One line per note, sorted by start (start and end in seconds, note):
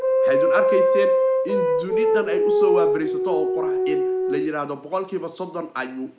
0.00 1.48 C5
1.48 1.85 B4
1.88 2.25 A4
2.25 3.00 G#4
3.01 4.50 F#4